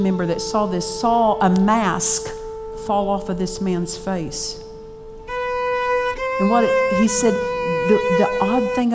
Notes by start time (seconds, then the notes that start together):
0.00 A4
5.27 B4
6.17 C5
7.05 B4